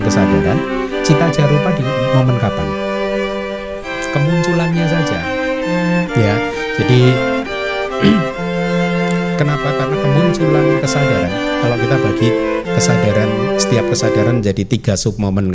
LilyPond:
<<
  \new Staff \with { instrumentName = "violin" } { \time 4/4 \tempo 4 = 133 g'2 d''2 | dis''4 d''2.~ | d''8 g''4 a''4 g''4.~ | g''8 a''4 f''4 g''4 f''8~ |
f''8 g''4 e''4 f''4.~ | f''4 e''4 d''4 c''4 | f''4 g''2 c''4 | f''4 d''2 c''4 | }
  \new Staff \with { instrumentName = "violin" } { \time 4/4 d'4 e'8 fis'8 g'4 b'4 | c''4 b'2.~ | b'8 c''2 d''4 c''8~ | c''4. ais'2 c''8~ |
c''8 d''4 c''2~ c''8~ | c''2 b'4 g'4 | c''4 d''4 g'4 a'8 b'8 | c''2 b'4 g'4 | }
  \new Staff \with { instrumentName = "viola" } { \time 4/4 b4 c'4 d'4 g'4~ | g'1~ | g'4. f'4 d'4 dis'8~ | dis'4. d'4 dis'8 d'8 c'8~ |
c'8 g'2 a'4.~ | a'4 g'4. f'8 e'4 | c'4 d'4 e'2 | a'4 g'4. f'8 e'4 | }
  \new Staff \with { instrumentName = "cello" } { \time 4/4 g4 c'4 b4 g4 | c'4 g2.~ | g8 e'4 f'4 b4 c'8~ | c'8 f4 ais4 dis'4 a8~ |
a8 ais4 c'4 f4.~ | f4 c'4 g4 c4 | a4 b4 c'4 a4 | f4 g2 c4 | }
>>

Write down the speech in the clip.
kesadaran, cita jarupa di momen kapan? Kemunculannya saja. Ya. Jadi kenapa? Karena kemunculan kesadaran kalau kita bagi kesadaran setiap kesadaran jadi tiga sub momen